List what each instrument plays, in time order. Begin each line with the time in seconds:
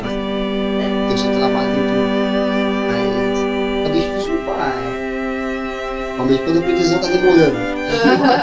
0.00 cello G3, viola B3, violin G4 D5
4.25 cello C4, viola C4, violin E5
6.61 violin F5
7.04 cello B3, viola D4, violin G5
7.53 violin F5
7.75 violin G5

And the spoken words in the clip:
mas É. tem o seu trabalho, tem tudo. Mas só deixa de surfar, é. Principalmente quando a previsão tá demorando.